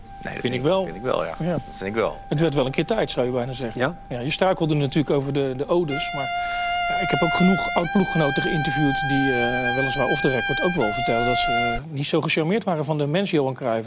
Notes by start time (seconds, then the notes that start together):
0.00 G5
5.90 F5
7.83 G5
10.80 F5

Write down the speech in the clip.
Nee, dat vind, ik wel. Vind ik wel, ja. ja. Dat vind ik wel. Het werd wel een keer tijd, zou je bijna zeggen. Ja? ja je struikelde natuurlijk over de, de odes, maar... Ja, ik heb ook genoeg oud-ploeggenoten geïnterviewd die uh, weliswaar off the record ook wel vertellen dat ze uh, niet zo gecharmeerd waren van de mens Johan Cruijff.